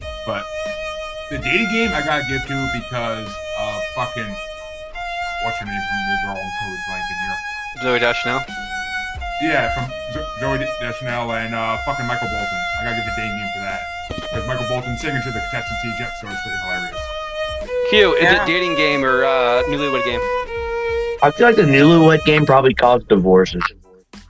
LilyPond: \new Staff \with { instrumentName = "violin" } { \time 4/4 \tempo 4 = 85 dis''2 f''4 fis''8 f''8 | dis''2. f''4 | g''4 gis''2 f''4 | fis''4 f''4 dis''2 |
f''1 | dis''4 f''2 fis''4 | dis''4 b'4 cis''4 b'4 | cis''8 b'8 ais'4 dis''2 | }